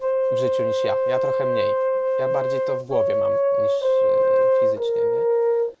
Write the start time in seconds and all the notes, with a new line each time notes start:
0.00 C5
2.89 C#5
3.81 C5
4.77 A#4